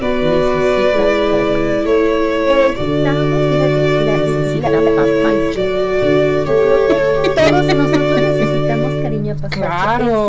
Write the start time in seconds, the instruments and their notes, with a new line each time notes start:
0.00 tuba B3, viola F#4, violin B4 D5
0.92 tuba G#3, viola E4
1.83 tuba A3, violin A4 C#5
2.75 tuba D3, viola F#4, violin D5
4.62 tuba A3, viola E4, violin C#5
5.54 tuba F#3, viola F#4, violin D5
6.01 tuba D3
6.45 tuba A3, viola G4, violin C#5
6.92 viola A4
7.15 viola G4
7.36 tuba D3, viola F#4, violin D5